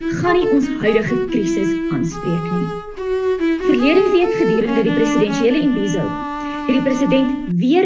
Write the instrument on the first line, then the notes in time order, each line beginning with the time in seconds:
viola
0.00 E4
0.23 G#4
0.40 A4
0.62 D#4
0.85 G#4
1.07 F#4
1.28 E4
2.11 G#4
2.97 F#4
3.39 E4
3.59 F#4
3.79 G#4
4.22 A4
4.65 C#4
4.85 D4
5.26 C#4
5.48 D4